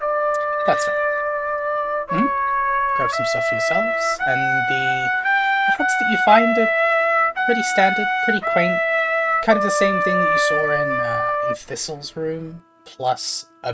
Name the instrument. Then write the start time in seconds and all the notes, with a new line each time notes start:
trumpet
0.00 D5
2.08 C#5
3.12 E5
4.19 F#5
5.24 G5
5.78 F#5
6.28 E5
7.35 F#5
8.42 E5
9.49 D5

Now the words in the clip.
That's fair. hmm Grab some stuff for yourselves, and the the huts that you find are pretty standard, pretty quaint. Kind of the same thing that you saw in uh, in Thistle's room, plus a